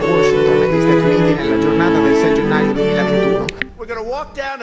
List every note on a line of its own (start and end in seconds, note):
0.00 0.68 D3
0.00 0.71 F#4
0.00 0.69 A4
0.00 0.32 C#5
0.32 1.35 B4
0.68 1.36 E3
0.68 1.04 E4
0.68 1.36 G#4
1.04 1.38 D4
1.36 2.10 A2
1.36 2.42 C#4
1.36 2.74 E4
1.36 2.75 A4
2.10 2.41 A3
2.41 2.74 G3
2.41 2.77 B3
2.74 3.43 F#3
2.74 3.49 A3
2.74 3.11 A4
2.74 3.44 D5
3.13 3.48 G4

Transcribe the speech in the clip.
Washington, negli Stati Uniti, nella giornata del 6 gennaio 2021. We're going to walk down